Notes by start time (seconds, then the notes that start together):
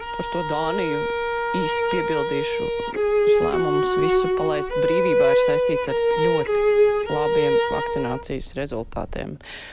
0.00 A#4
2.95 G#4
3.52 F#4
4.70 B4
5.87 A#4
6.46 G#4
7.05 A#4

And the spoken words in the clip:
par to Dāniju. Īsi piebildīšu, lēmums visu palaist brīvībā ir saistīts ar ļoti labiem vakcinācijas rezultātiem.